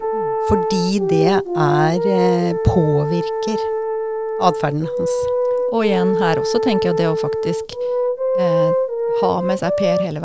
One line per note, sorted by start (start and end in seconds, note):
0.00 0.96 A4
0.96 1.44 G4
1.45 1.92 F4
1.92 2.39 A#4
2.39 4.79 A4
4.81 5.76 B4
5.76 7.68 A4
7.70 8.17 B4
8.17 8.88 C5
8.88 9.35 A#4
9.35 9.59 C5
9.61 10.09 D5